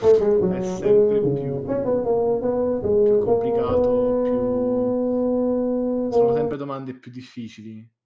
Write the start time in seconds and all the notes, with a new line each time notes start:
0.02 A3
0.19 G#3
0.41 F#3
0.83 G#3
1.23 C#3
1.67 C#4
1.84 B3
2.04 A#3
2.41 B3
2.83 G#3
3.27 A#3
3.68 B3
6.12 A#3